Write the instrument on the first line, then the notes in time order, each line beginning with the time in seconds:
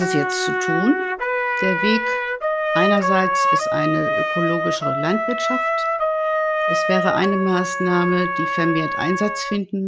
trumpet
0.00 F#4
1.19 B4
2.41 D#5
3.01 C#5
3.58 D#5
4.80 E5
5.99 D#5
7.21 C#5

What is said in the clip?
ist jetzt zu tun? Der Weg einerseits ist eine ökologischere Landwirtschaft. Es wäre eine Maßnahme, die vermehrt Einsatz finden